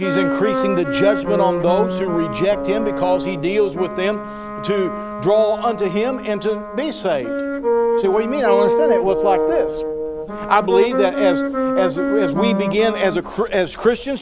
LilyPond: \new Staff \with { instrumentName = "bassoon" } { \time 4/4 \tempo 4 = 146 cis'4 c'4 cis'4 f4 | fis4 gis4 cis2~ | cis4 gis2.~ | gis1~ |
gis4. cis'4 ais4 gis8~ | gis8 ais4. dis2~ | dis4 gis4 ais8 c'8 cis'4 | c'4 cis'4 g4 gis4 | }